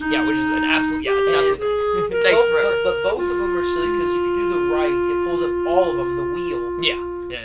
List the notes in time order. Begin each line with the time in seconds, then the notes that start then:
0.00 D#4
1.04 G4
1.57 G#4
2.10 A#4
3.16 F4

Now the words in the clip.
Yeah, which is an absolute yeah, it's an And absolute pain. it takes Both- forever. But, but both of them are silly because if you do the right, it pulls up all of them. The wheel. yeah, Yeah.